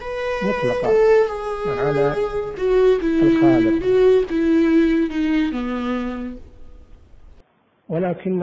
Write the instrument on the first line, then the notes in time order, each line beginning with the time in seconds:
viola
0.00 B4
0.84 A4
1.27 G#4
2.57 F#4
3.00 E4
3.81 F#4
4.29 E4
5.09 D#4
5.52 B3